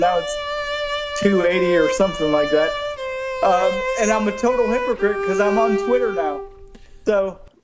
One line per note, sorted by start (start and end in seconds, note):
0.00 1.49 D5
1.50 1.99 C5
2.00 2.96 D5
2.96 4.45 C5
4.45 4.95 B4
4.98 6.47 G4